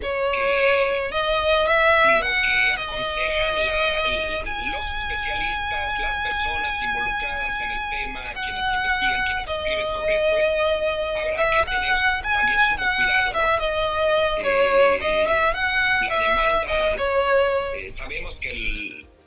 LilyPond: \new Staff \with { instrumentName = "violin" } { \time 4/4 \tempo 4 = 108 cis''2 dis''4 e''4 | fis''4 dis''2. | gis''1~ | gis''2. fis''4~ |
fis''4 dis''2.~ | dis''8 e''8 fis''4 gis''4 fis''4 | e''8 dis''4. cis''4 dis''8 e''8 | fis''4 e''4 dis''8 cis''4. | }